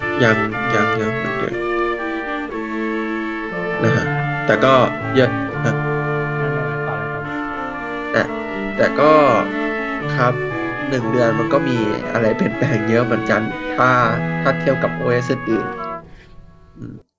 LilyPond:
<<
  \new Staff \with { instrumentName = "trumpet" } { \time 4/4 \tempo 4 = 120 d''8 e''8 f''4 e''4 d''4~ | d''4 cis''2 d''4 | f''4 e''4. d''4.~ | d''2~ d''8 a'4 d''8~ |
d''8 e''4. f''4 e''4 | d''2 cis''4 b'4 | e''2 fis''2 | e''2 cis''2 | }
  \new Staff \with { instrumentName = "oboe" } { \time 4/4 a'4 d''4 cis''4 d''4 | g'4 a'2.~ | a'2 g'4 f'4~ | f'1~ |
f'8 ais'4 a'2~ a'8~ | a'4 gis'4 a'4 gis'8 a'8 | b'8 a'8 gis'4 cis''4 b'8 fis'8 | gis'2. fis'8 e'8 | }
  \new Staff \with { instrumentName = "viola" } { \time 4/4 f'8 g'8 a'4. g'8 f'4 | e'8 d'8 e'2 a4 | d'2 cis'4 a4~ | a2~ a8 d'4.~ |
d'4. cis'4 d'4 cis'8 | d'8 fis'8 e'8 d'8 e'2 | b4 e'2 dis'4 | b2. ais4 | }
  \new Staff \with { instrumentName = "double bass" } { \time 4/4 d'4 a2 ais4~ | ais4 a2 f8 e8 | d4 a4 a,4 d4~ | d2~ d8 d'8 c'8 ais8~ |
ais8 a8 g8 a4 g8 a4 | d4 b,4 cis8 d8 e8 fis8 | gis4 cis'8 b8 a4 b4 | e2. fis4 | }
>>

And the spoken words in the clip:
ยังยังยังเหมือนเดิมนะฮะนะแต่ก็เยอะฮะไม่ไม่ไม่ต่อเลยต่อเลยแต่แต่ก็ครับหนึ่งเดือนมันก็มีอะไรเปลี่ยนแปลงเยอะเหมือนกัน ถ้า ถ้าเทียบกับ OS อื่นๆอืม